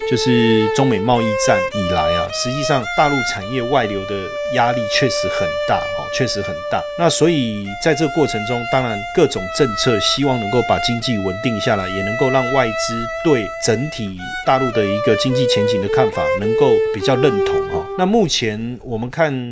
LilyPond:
\new Staff \with { instrumentName = "violin" } { \time 4/4 \tempo 4 = 106 a'2 c''4 d''4 | dis''4 f''4 d''2~ | d''1~ | d''4. f''2~ f''8~ |
f''8 e''4. f''4. e''8~ | e''1~ | e''4 fis''8 e''8 d''4 b'4 | a'8 c''8 a'4 g'2 | }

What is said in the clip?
就是中美贸易战以来啊，实际上大陆产业外流的压力确实很大，哦，确实很大。那所以在这个过程中，当然各种政策希望能够把经济稳定下来，也能够让外资对整体大陆的一个经济前景的看法能够比较认同，哈。那目前我们看